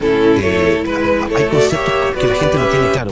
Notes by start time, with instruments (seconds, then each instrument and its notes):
0.00 cello A2, viola C#4, violin E4 A4
0.40 cello A3, viola E4, violin A4 C#5
0.84 cello G#3, violin B4
1.27 cello A3, violin A4 C#5
1.49 viola F#4, violin D5
1.69 cello A#3, viola G4, violin C#5 E5
2.14 cello B3, viola F#4, violin B4 D5
2.35 viola G4
2.55 cello C#4, violin E5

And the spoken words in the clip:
eh, hay conceptos que la gente no tiene claro.